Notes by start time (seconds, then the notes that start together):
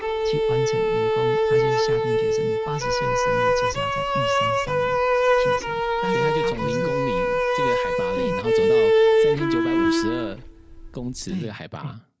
0.00 A4
2.80 B4
3.74 C#5
4.67 B4
5.61 A#4
6.58 B4
8.43 A4
9.39 E4